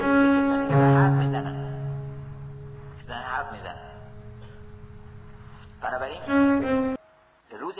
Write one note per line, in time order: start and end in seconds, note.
0.00 0.70 C#4
0.70 1.39 C#3
1.39 6.27 G#3
6.27 6.62 C#4
6.62 6.96 C4